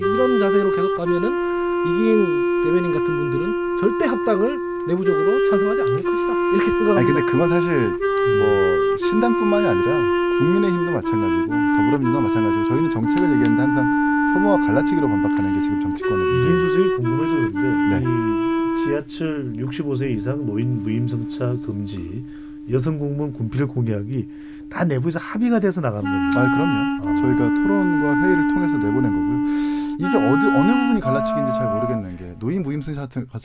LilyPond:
\new Staff \with { instrumentName = "clarinet" } { \time 4/4 \tempo 4 = 60 g'4 f'2.~ | f'4 g'4 f'2 | g'4 f'2 e'8 d'8 | e'4 d'2. |
fis'4 e'8 d'8 e'4 d'4~ | d'1~ | d'2 cis'4 d'4~ | d'2 cis'4 a4 | }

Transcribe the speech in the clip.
이런 자세로 계속 가면은 이긴 대변인 같은 분들은 절대 합당을 내부적으로 찬성하지 않을 것이다. 이렇게 생각합니다. 아니, 근데 그건 사실 뭐 신당뿐만이 아니라 국민의힘도 마찬가지고 더불어민주당도 마찬가지고 저희는 정책을 얘기하는데 항상 혐오와 갈라치기로 반박하는 게 지금 정치권의 문제. 이긴 수석이 궁금해서 그런데 네. 이 지하철 65세 이상 노인 무임승차 금지 여성 공무원 군필 공약이 다 내부에서 합의가 돼서 나가는 겁니다. 아, 그럼요. 아. 저희가 토론과 회의를 통해서 내보낸 거고요. 이게 어디 어느 부분이 갈라치기인지 잘 모르겠는 게 노인 무임 승차 같은